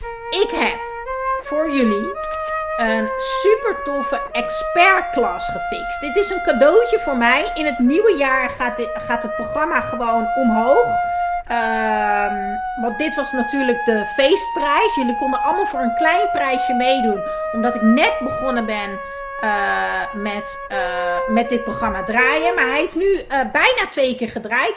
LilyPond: \new Staff \with { instrumentName = "flute" } { \time 4/4 \tempo 4 = 84 ais'4. c''8 cis''4 dis''4 | c''4 cis''4 dis''4 f''4~ | f''2. cis''4 | dis''2 f''2 |
fis''2 gis''2 | ais''4 gis''4 f''4 fis''4 | dis''2 cis''2~ | cis''4 c''4 cis''4 ais'4 | }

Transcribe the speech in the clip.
Ik heb voor jullie een super toffe expertklas gefixt. Dit is een cadeautje voor mij. In het nieuwe jaar gaat, gaat het programma gewoon omhoog. Um, want dit was natuurlijk de feestprijs. Jullie konden allemaal voor een klein prijsje meedoen. Omdat ik net begonnen ben uh, met, uh, met dit programma draaien. Maar hij heeft nu uh, bijna twee keer gedraaid.